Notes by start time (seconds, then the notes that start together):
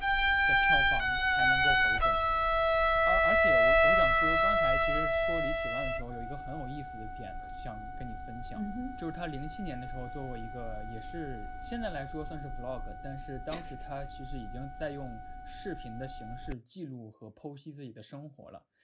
0.00 G5
1.00 F#5
2.01 E5
6.01 F#5